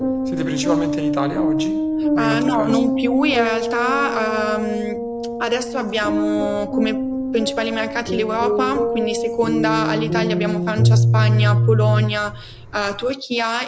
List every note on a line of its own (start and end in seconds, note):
0.00 0.63 C4
0.63 1.30 D4
1.34 2.02 D#4
2.02 2.67 D4
2.67 3.32 C4
3.32 6.02 A#3
6.04 6.38 D#4
6.38 6.71 C#4
6.71 7.38 C4
7.38 8.05 C#4
8.07 8.39 F#3
8.39 8.73 G#3
8.74 9.42 A#3
9.43 10.08 D#3
10.08 10.75 F3
10.76 12.11 A#2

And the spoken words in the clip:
Siete principalmente in Italia oggi? Uh, no, paesi? non più, in realtà um, Adesso abbiamo come principali mercati l'Europa, quindi seconda all'Italia abbiamo Francia, Spagna, Polonia, uh, Turchia